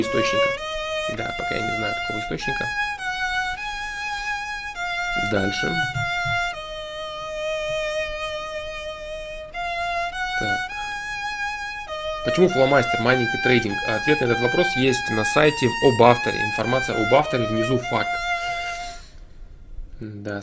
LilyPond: \new Staff \with { instrumentName = "violin" } { \time 4/4 \tempo 4 = 101 cis''4 dis''4 f''2 | gis''4 fis''4 gis''2 | f''4 fis''4 f''4 dis''4~ | dis''1 |
f''4 fis''4 gis''2 | dis''4 f''4 g''4 gis''4 | g''4 gis''4 ais''4 gis''4 | g''8 f''8 dis''4 f''2 | }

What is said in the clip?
источника. Да, пока я не знаю такого источника. Дальше. Так. Почему фломастер, майнинг и трейдинг? Ответ на этот вопрос есть на сайте об авторе. Информация об авторе внизу FAQ. Да,